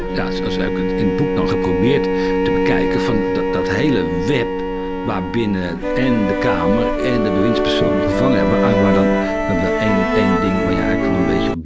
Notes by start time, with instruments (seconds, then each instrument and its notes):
0.00 cello F#3, viola C#4, violin A#4 F#5
5.80 cello B3, viola D4, violin B4
6.94 cello A3, violin F#4
8.09 cello G3, violin B4 E5
9.25 cello A3, violin A4
9.85 viola B3
10.42 cello A2, viola C#4
10.99 violin G4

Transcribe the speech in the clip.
ja, zoals heb ik het in het boek dan geprobeerd te bekijken, van dat, dat hele web waarbinnen en de Kamer en de bewindspersonen gevangen hebben. Waar, waar dan, dan één, één ding waar jij eigenlijk al een beetje op